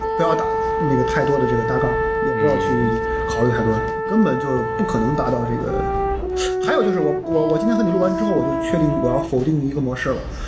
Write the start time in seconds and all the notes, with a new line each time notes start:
0.00 A4
5.67 G4
6.22 F#4
7.22 E4